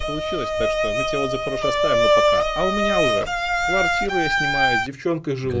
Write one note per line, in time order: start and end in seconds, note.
0.00 1.62 D#5
1.62 2.41 D5
2.41 3.22 D#5
3.26 4.07 F5
4.08 4.86 G5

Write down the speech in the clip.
получилось, так что мы тебе отзыв хороший оставим, но пока. А у меня уже квартиру я снимаю, с девчонкой живу.